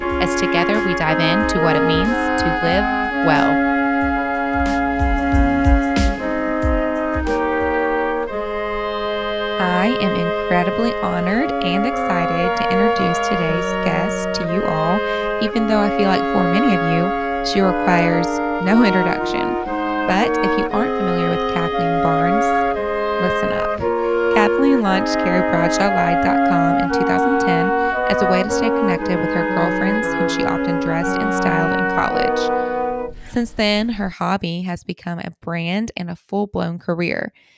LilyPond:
<<
  \new Staff \with { instrumentName = "flute" } { \time 4/4 \tempo 4 = 58 cis''4 dis''4 fis''4 f''4~ | f''2 dis''4 cis''4 | dis''2. f''4~ | f''4 dis''2 f''4~ |
f''2 fis''2~ | fis''4 f''4 dis''4 cis''4 | dis''4 f''4 fis''4 dis''8 cis''8 | b'2 ais'4 b'4 | }
  \new Staff \with { instrumentName = "oboe" } { \time 4/4 gis'1~ | gis'2. g'4 | c''2. cis''4~ | cis''2 c''4 cis''4~ |
cis''4 b'8 ais'4. c''8 cis''8 | dis''4. cis''8 c''4 ais'4 | gis'2 fis'2 | gis'2 fis'2 | }
  \new Staff \with { instrumentName = "clarinet" } { \time 4/4 f'4 dis'8 cis'8 dis'8 c'8 cis'4~ | cis'2 dis'2 | gis'1 | ais'2 gis'2~ |
gis'2 fis'8 f'8 dis'4 | gis'2. f'4 | dis'4 cis'2 b8 cis'8 | dis'4 cis'2 b4 | }
  \new Staff \with { instrumentName = "bassoon" } { \time 4/4 cis'4 c'8 ais8 c'8 gis8 cis'4 | cis4 cis'4 c'4 ais4 | gis2. cis'8 c'8 | ais8 gis8 fis4 gis4 cis'4~ |
cis'4 d'4 dis'4 gis8 ais8 | c'4 cis'4 gis4 ais4 | c'4 cis'4 ais4 b8 ais8 | gis8 fis8 e8 cis8 fis4 dis4 | }
>>